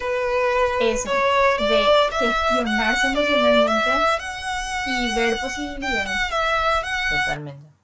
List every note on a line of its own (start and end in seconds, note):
0.00 1.05 B4
1.06 1.58 C#5
1.58 2.10 D5
2.11 2.63 E5
2.66 3.14 F#5
3.14 3.67 D5
3.67 4.19 E5
4.19 5.77 F#5
5.81 6.06 G5
6.06 6.30 F#5
6.30 6.83 E5
6.83 7.35 F#5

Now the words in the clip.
eso de gestionarse emocionalmente y ver posibilidades. Totalmente.